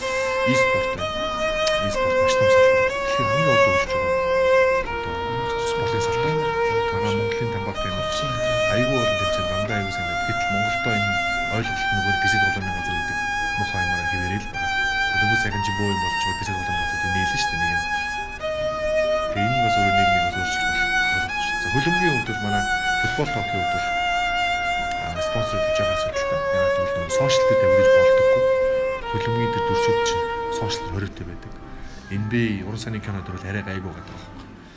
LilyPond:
\new Staff \with { instrumentName = "violin" } { \time 4/4 \tempo 4 = 62 c''4 dis''4 c''4 cis''4 | c''4 ais'2. | dis''2 f''2 | g''4 gis''2 g''4 |
ais''4 gis''2 dis''4 | f''4 fis''4 gis''4 fis''4 | f''2 dis''4 cis''4 | c''2 ais'2 | }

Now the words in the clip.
E-спорт байна. E-спорт маш том салбар. Дэлхийн хамгийн урд хөгжиж байгаа одоо спортын салбар. Манай Монголын тамбагт амар айгүй олон тэмцээнд дандаа айгүй сайн байдаг. Гэтэл Монголдоо энэ ойлголт нөгөө бисед голомын газар гэдэг муухай юмараа хിവэрэл байгаа Дөнгөж сайхан чи бөө юм болж чад бисад голом газруудыг нээлэн шүү дээ нэг юм. Тэгээ энэ бас өөрөө нийгмийг бас өөрчилж болох болж. За хөлбөмбөгийн хувьд бол манай футбол токийн хувьд бол спонсор хөдөлж байгаа асуудалтай. Ягаад гэвэл нөгөө сошиал дээр тавигдаж болдоггүй. Хөлбөмбөгийн тэр дүрсүүд чинь сошиал хориотой байдаг. NBA уран санааны кинод бол арай гайгүй байгаа байхгүй.